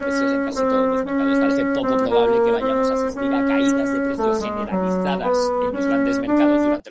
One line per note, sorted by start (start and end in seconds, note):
0.00 0.51 C#4
0.55 1.05 C4
1.05 1.82 C#4
1.82 2.08 C4
2.09 2.59 A#3
2.59 3.11 C4
3.15 4.17 C#4
4.17 4.39 A3
4.39 4.65 G#3
4.70 5.21 F#3
5.21 5.71 B3
5.71 6.23 C#4
6.26 6.78 D4